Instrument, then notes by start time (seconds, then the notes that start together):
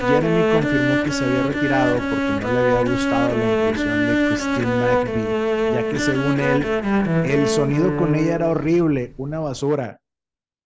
cello
0.00 B3
0.21 A3
0.62 D4
1.07 C#4
1.53 D4
1.97 C#4
2.42 B3
2.86 C#4
3.30 A3
3.76 D4
4.39 C#4
4.63 B3
5.06 A3
5.96 D4
6.15 C#4
6.39 B3
6.63 A3
6.83 G3
7.05 E3
7.28 A3
7.69 D3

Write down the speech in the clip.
Jeremy confirmó que se había retirado porque no le había gustado la inclusión de Christine McVie, ya que según él, el sonido con ella era horrible, una basura.